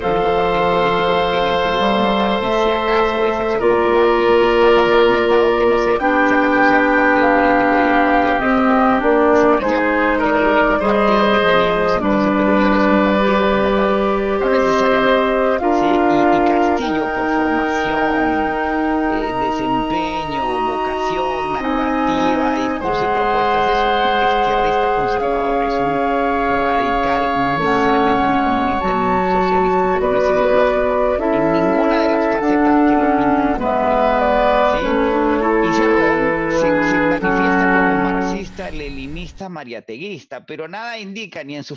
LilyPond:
<<
  \new Staff \with { instrumentName = "flute" } { \time 4/4 \tempo 4 = 50 f''2 e''4 d''4~ | d''4 g''4 f''4 dis''8 d''8 | c''8 d''8 dis''4 d''2 | dis''4 f''4 g''2 |
ais''2 gis''4 fis''4~ | fis''4 f''2 fis''4 | a''4 d''4 e''4 fis''4 | e''8 d''8 cis''4 b'4 a'4 | }
  \new Staff \with { instrumentName = "oboe" } { \time 4/4 c''2. ais'4~ | ais'4 g'2. | gis'8 ais'8 c''4 b'2 | c''4 ais'2.~ |
ais'4 dis''2 c''4~ | c''4 cis''2.~ | cis''4 b'4 a'2 | b'4. a'4 gis'8 fis'4 | }
  \new Staff \with { instrumentName = "clarinet" } { \time 4/4 a'2. f'4~ | f'4 d'2 c'8 d'8 | dis'4 gis'4 d'4 g'4~ | g'4 f'4 dis'2~ |
dis'4 fis'4 dis'4 gis'4~ | gis'2. cis'4 | fis'2 e'4 d'8 cis'8 | b4 cis'16 d'16 e'4 d'8 cis'4 | }
  \new Staff \with { instrumentName = "bassoon" } { \time 4/4 f4. g8 a4 ais4~ | ais4 b2 c'8 ais8 | gis4 g8 f8 g2 | c'4 d'4 dis'2~ |
dis'2 c'4 gis4~ | gis4 cis'2 a8 gis8 | fis4 b4 cis'4 d'4 | gis4 a4 e4 fis4 | }
>>